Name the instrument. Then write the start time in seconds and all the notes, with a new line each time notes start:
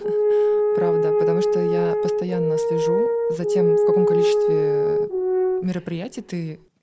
horn
0.00 G#4
2.28 A#4
3.40 G#4
5.09 F#4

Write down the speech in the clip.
Правда, потому что я постоянно слежу за тем, в каком количестве мероприятий ты